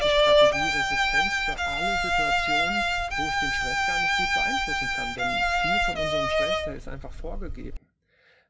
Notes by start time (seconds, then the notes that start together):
0.00 D5
0.51 G5
1.57 F5
3.10 G5
5.18 F5
5.95 D#5